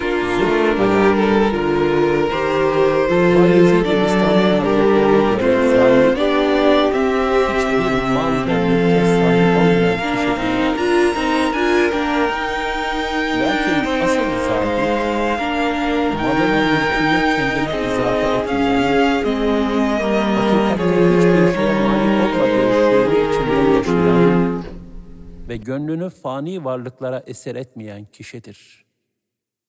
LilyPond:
<<
  \new Staff \with { instrumentName = "violin" } { \time 4/4 \tempo 4 = 78 ais'2. c''4~ | c''4 d''4 ais'4 c''4 | d''4 e''2 f''4~ | f''2 ais''4 gis''8 g''8~ |
g''2. f''4~ | f''4 g''2 dis''4 | f''4 dis''2 cis''4~ | cis''4 c''4 ais'4 gis'4 | }
  \new Staff \with { instrumentName = "violin" } { \time 4/4 f'4 g'8 a'8 ais'2 | a'2 g'4 f'4 | g'2. a'4~ | a'4 ais'2.~ |
ais'2 c''2 | ais'2. gis'4~ | gis'2 ais'4 gis'4 | ais'4. gis'4 g'8 f'4 | }
  \new Staff \with { instrumentName = "viola" } { \time 4/4 d'2 f'4 g'4 | f'4 d'2 c'4 | d'4 c'2.~ | c'4 d'8 dis'8 f'8 dis'8 f'8 d'8 |
dis'1 | d'4 dis'2. | cis'4 c'4 ais4 f'4 | dis'2~ dis'8 cis'8 c'4 | }
  \new Staff \with { instrumentName = "cello" } { \time 4/4 ais8 a8 g4 d4 dis4 | f4 fis4 g4 a4 | b4 c'4 c4 f4~ | f4 ais8 c'8 d'8 c'8 d'8 ais8 |
dis'4. d'8 c'8 ais8 gis4 | ais4 dis4 dis'4 c'4 | cis'4 gis4 g4 f4 | g4 gis4 dis4 f4 | }
>>